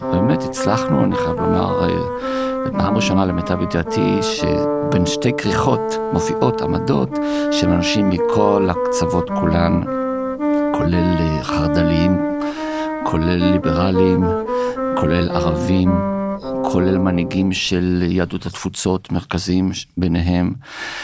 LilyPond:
\new Staff \with { instrumentName = "bassoon" } { \time 4/4 \tempo 4 = 110 c4 c'4 b8 a8 b4 | c'4 g4 gis4 a4 | d2 a2~ | a4 d'2 ais4 |
b4 g4 c'4 d'4 | dis'4 d'2 dis'4~ | dis'8 d'8 c'8 ais8 a8 b8 c'4 | f4 g4 c2 | }